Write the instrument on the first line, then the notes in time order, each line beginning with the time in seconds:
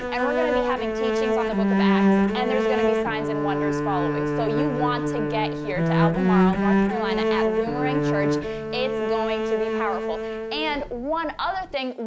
cello
0.00 B3
0.77 A3
1.52 G3
2.29 A3
3.06 D3
5.76 E3
6.15 F#3
6.53 G3
6.90 A3
7.66 D3
8.42 A3